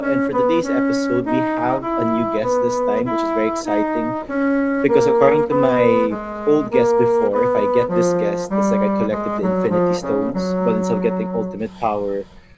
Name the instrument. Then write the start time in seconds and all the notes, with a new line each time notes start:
bassoon
0.00 C#4
0.32 B3
0.62 C#4
1.25 D#4
1.81 E4
2.42 B3
3.05 E4
3.64 D#4
4.28 C#4
4.87 A#3
5.48 B3
6.10 G#3
6.70 A#3
7.32 B3
7.88 F3
8.49 G3
9.11 G#3
9.42 F#3
9.69 F3
10.02 C#3
10.34 F#3